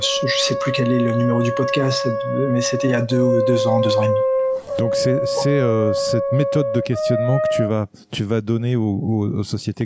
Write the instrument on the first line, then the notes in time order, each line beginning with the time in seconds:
horn
0.00 C#5
3.09 C5
4.67 C#5
6.92 D#5